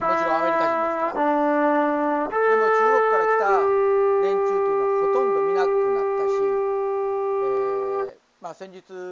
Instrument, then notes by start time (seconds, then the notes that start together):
trombone
0.00 E4
1.15 D4
2.30 A4
3.46 G4